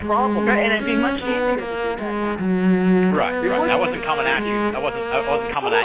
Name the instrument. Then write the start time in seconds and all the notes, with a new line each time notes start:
cello
0.00 G#3
0.80 C#4
1.20 B3
1.58 A#3
1.99 G#3
2.38 F#3
3.15 B3
3.96 A#3
4.36 G#3
4.73 A#3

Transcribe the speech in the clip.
the problem Right, is and it'd be much people- easier to do that now. Right, It right. would- I wasn't coming at you. I wasn't. I wasn't coming Oh.